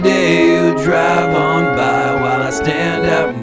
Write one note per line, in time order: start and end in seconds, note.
0.00 0.82 C4
0.00 0.83 D#4
0.00 2.48 G#4
0.00 0.84 D#5
0.82 2.49 C#4
0.82 3.31 C#4
0.82 2.49 F5
2.48 2.91 A3
2.48 2.90 A4
2.48 3.31 F#5
2.91 3.31 G#3
2.91 3.31 B4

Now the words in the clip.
day you drive on by while I stand out in